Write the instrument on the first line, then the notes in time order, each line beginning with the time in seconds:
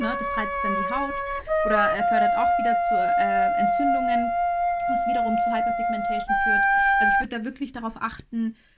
flute
0.00 C#5
1.46 D#5
1.95 F5
6.26 G5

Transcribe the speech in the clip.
Ne? Das reizt dann die Haut oder äh, fördert auch wieder zu äh, Entzündungen was wiederum zu Hyperpigmentation führt. Also ich würde da wirklich darauf achten,